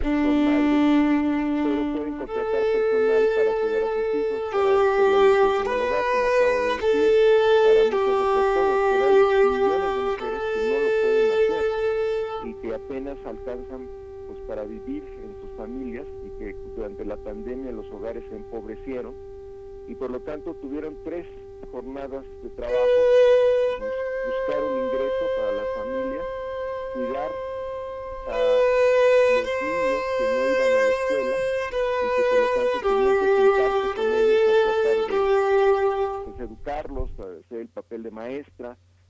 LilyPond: \new Staff \with { instrumentName = "violin" } { \time 4/4 \tempo 4 = 53 d'2 a'2 | g'4 b'4 a'4 g'4~ | g'4 a'2 g'4~ | g'1~ |
g'1 | b'4 c''2.~ | c''4 b'4 c''2 | b'4 g'4 a'4 g'4 | }